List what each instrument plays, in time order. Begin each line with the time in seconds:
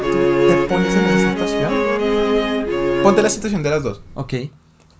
0.00 cello C#3, viola F4, violin G#4 C#5
0.67 cello F#3, viola C#4, violin A#4 F#5
1.34 cello G#3, violin G#4 D#5
1.66 viola C4, violin C#5
1.84 viola A#3
1.99 viola C4, violin D#5
2.66 cello C#3, viola F4, violin C#5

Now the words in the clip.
¿Tú te pones en esa situación? Ponte la situación de las dos. Ok,